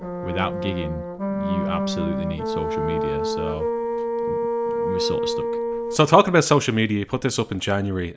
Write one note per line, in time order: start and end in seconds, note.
0.00 1.18 F3
1.18 2.36 G3
2.36 3.56 A3
3.58 5.97 A#3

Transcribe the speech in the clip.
without gigging, you absolutely need social media. So we're sort of stuck. So talking about social media, you put this up in January.